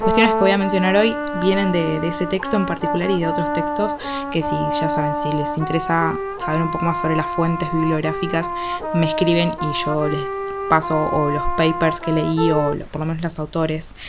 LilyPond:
\new Staff \with { instrumentName = "trombone" } { \time 4/4 \tempo 4 = 150 a4. d'2~ d'8~ | d'2 cis'4 d'8 cis'8 | d'2 cis'4 d'4~ | d'2 fis'4 g'4 |
f'1 | g'4 f'4 dis'2 | f'4 g'2 f'4~ | f'2 e'4 a'4 | }